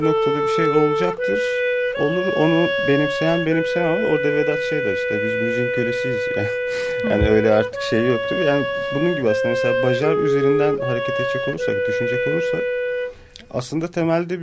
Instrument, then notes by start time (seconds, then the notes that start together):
clarinet
0.00 A4
1.17 B4
1.94 C#5
3.48 B4
7.72 C#5
9.24 C5
10.00 G#4
10.78 C#5
11.58 B4